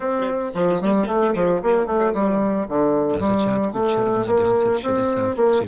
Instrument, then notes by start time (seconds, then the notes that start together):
bassoon
0.00 C4
0.54 F3
0.81 G3
1.07 A3
1.34 F3
1.62 A#3
1.86 A3
2.13 G3
2.68 D3
3.19 G3
3.72 A3
4.27 A#3
4.83 C4
5.36 A#3